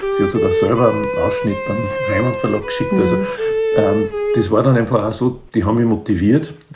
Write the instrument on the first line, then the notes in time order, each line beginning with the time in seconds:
violin
0.00 G4
0.34 A4
0.75 B4
1.48 C5
2.62 B4
3.37 A4
4.10 G#4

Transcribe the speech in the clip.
sie hat sogar selber einen Ausschnitt an Heimann Verlag geschickt. Mhm. Also ähm, das war dann einfach auch so, die haben mich motiviert,